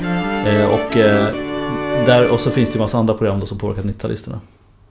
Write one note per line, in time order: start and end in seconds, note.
0.00 0.22 F3
0.00 0.86 D4
0.00 1.10 A4
0.00 0.45 F5
0.22 0.43 G3
0.45 0.89 A3
0.45 0.67 E5
0.68 0.89 D5
0.87 1.33 A2
0.87 1.30 C#4
0.87 1.32 E5
1.10 1.31 G4
1.30 3.05 D3
1.30 3.03 D4
1.30 3.04 F#4
1.30 3.05 D5